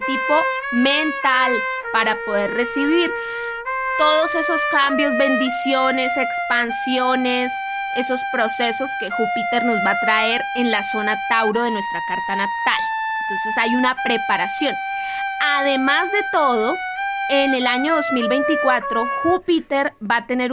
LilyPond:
\new Staff \with { instrumentName = "trumpet" } { \time 4/4 \tempo 4 = 99 c''4 cis''4 c''4 ais'4~ | ais'2 c''4 d''4 | dis''4 f''2 g''4~ | g''2. f''4~ |
f''4 g''2 ais''4~ | ais''4 a''2 g''4~ | g''2. fis''4 | g''4 fis''8 e''8 d''4 cis''4 | }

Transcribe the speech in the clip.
tipo mental para poder recibir todos esos cambios, bendiciones, expansiones, esos procesos que Júpiter nos va a traer en la zona Tauro de nuestra carta natal. Entonces hay una preparación. Además de todo, en el año 2024 Júpiter va a tener